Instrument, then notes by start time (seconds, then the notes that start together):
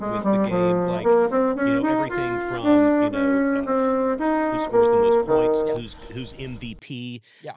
bassoon
0.00 G#3
0.23 G3
0.49 F3
1.03 A#3
1.30 C4
1.55 C#4
1.82 D#4
2.09 F4
2.62 D4
3.11 C#4
3.65 C4
4.18 D#4
4.71 A#3
5.26 D#3